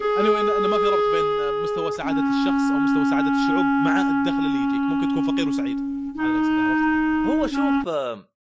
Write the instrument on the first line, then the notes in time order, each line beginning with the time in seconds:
clarinet
0.00 G#4
2.02 C#4
6.15 D#4
7.50 C#4